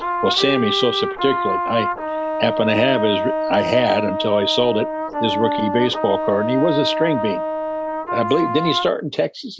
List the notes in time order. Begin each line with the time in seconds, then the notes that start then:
0.00 F4
0.37 G4
1.17 F4
1.97 D#4
5.12 D4
5.93 D#4
8.07 F4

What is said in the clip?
well, Sammy Sosa particularly. I happen to have his I had until I sold it his rookie baseball card, and he was a string bean. I believe didn't he start in Texas?